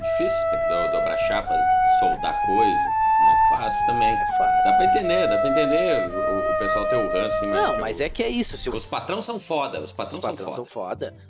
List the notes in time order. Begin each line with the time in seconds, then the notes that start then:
0.00 E5
1.43 F#5
2.17 G#5
2.86 A5
3.58 G#5
4.30 F#5
5.01 E5
6.08 D#5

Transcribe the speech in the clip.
Difícil ter que do dobrar chapa, soldar coisa. Não é fácil também. É fácil. Dá pra entender, dá pra entender o, o pessoal ter o ranço, mas. Não, mas eu, é que é isso. Se os patrões são foda, os patrões, os patrões são, são foda.